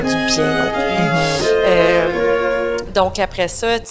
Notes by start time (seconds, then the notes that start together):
0.00 C4 G#4 D#5 G#5
0.37 F#5
0.73 C#4 F5
1.08 C#5
1.39 A3 F4 C5 D#5
2.12 A#3 A#4 C#5